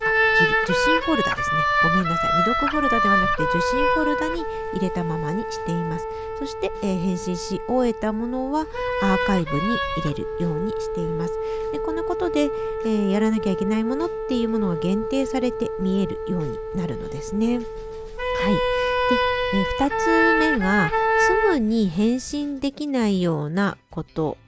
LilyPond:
\new Staff \with { instrumentName = "oboe" } { \time 4/4 \tempo 4 = 89 a'4 b'8 cis''8 d''4 e''4 | d''4 b'4. a'4.~ | a'1~ | a'4 b'4 cis''4 a'4~ |
a'1~ | a'1~ | a'2. b'4~ | b'4. a'4 gis'8 a'4 | }